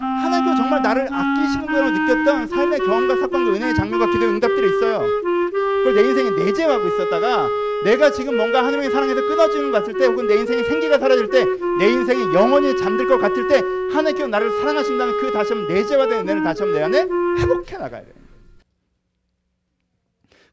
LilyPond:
\new Staff \with { instrumentName = "clarinet" } { \time 4/4 \tempo 4 = 109 c'2 cis'4 dis'4~ | dis'8 f'8 fis'4 f'8 dis'8 f'4 | g'4 gis'8 f'8 g'2 | gis'2. ais'4 |
gis'2 fis'8 gis'8 ais'4 | gis'8 fis'8 f'4 fis'2~ | fis'2 gis'2~ | gis'4 a'8 dis'8 gis'8 fis'8 f'4 | }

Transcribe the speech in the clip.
하나님께서 정말 나를 아끼시는구나 느꼈던 삶의 경험과 사건과 은혜의 장면과 기도의 응답들이 있어요. 그걸 내 인생에 내재하고 있었다가 내가 지금 뭔가 하나님의 사랑에서 끊어지는 것 같을 때 혹은 내 인생의 생기가 사라질 때내 인생이 영원히 잠들 것 같을 때 하나님께서 나를 사랑하신다는 그 다시 한번 내재화된 은혜를 다시 한번 내 안에 회복해 나가야 되는 거예요.